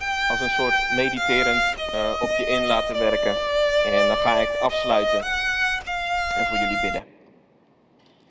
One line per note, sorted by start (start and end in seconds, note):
0.00 1.16 G5
1.16 1.74 F5
1.77 2.94 D#5
2.94 4.68 D5
4.69 5.22 D#5
5.22 5.80 F#5
5.86 7.00 F5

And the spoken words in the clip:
Als een soort mediterend uh, op je in laten werken. En dan ga ik afsluiten en voor jullie bidden.